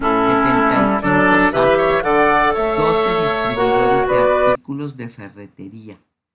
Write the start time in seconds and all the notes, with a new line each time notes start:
0.00 A2 C#4 E4 A4
0.53 A3
0.74 G3
1.01 F#3 D4 A4 D5
1.52 E3 G4 B4 E5
1.77 C#5
2.02 D3 A4 D5 F#5
2.54 A3 C#5 E5
3.54 A#3 F#4 F#5
4.07 B3 B4 D5